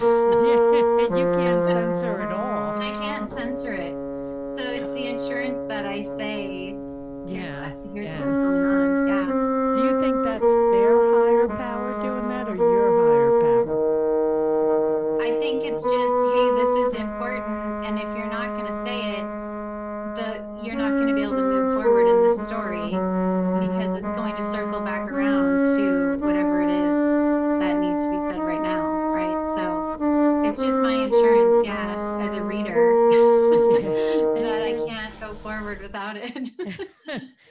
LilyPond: \new Staff \with { instrumentName = "bassoon" } { \time 4/4 \tempo 4 = 55 ais4 f4 gis4 cis4~ | cis2.~ cis8 cis'8~ | cis'8 c'4 ais4 gis4 ais8~ | ais8 dis2 b4 gis8~ |
gis2. cis'8 c'8 | ais8 gis8 fis4 gis4 cis'4 | d'2 dis'4. d'8 | c'8 ais8 gis4 ais4 dis4 | }